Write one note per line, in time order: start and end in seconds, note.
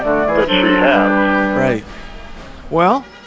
0.00 0.25 D3
0.00 0.46 A3
0.00 0.26 F#4
0.00 0.43 D5
0.26 0.48 E3
0.26 0.47 G#4
0.46 0.92 F#3
0.46 1.76 D4
0.46 0.90 A4
0.46 0.89 C5
0.89 1.79 G3
0.89 1.80 G4
0.89 1.76 B4